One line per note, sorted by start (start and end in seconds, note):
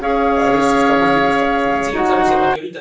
0.00 1.91 C#4
0.00 1.92 G#4
0.00 2.25 C#5
0.00 1.92 F5
1.92 2.56 D#4
1.92 2.56 F#4
1.92 2.56 F#5
2.26 2.56 C5